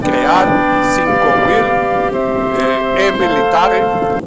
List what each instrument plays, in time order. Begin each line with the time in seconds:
0.00 bassoon B3, clarinet D4, oboe D5, flute G5
1.06 clarinet G4, flute F5
2.11 bassoon C4, oboe C5, flute E5
3.17 bassoon A3, clarinet A4, flute F5